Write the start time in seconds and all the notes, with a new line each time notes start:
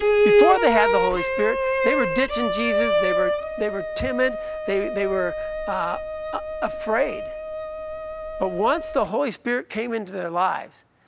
0.00 G#4
0.55 A#4
1.15 C5
2.28 D5
3.41 D#5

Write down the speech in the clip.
Before they had the Holy Spirit, they were ditching Jesus. They were, they were timid. They, they were uh, afraid. But once the Holy Spirit came into their lives,